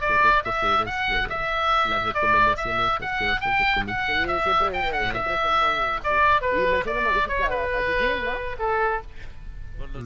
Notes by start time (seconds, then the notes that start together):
0.00 D5
0.44 E5
0.85 F#5
1.29 E5
2.14 D5
2.56 E5
3.01 F#5
3.40 G5
3.87 F#5
4.27 E5
4.73 G5
4.92 F#5
5.14 E5
6.03 D5
6.41 B4
6.86 D5
7.28 C#5
7.49 B4
8.58 A4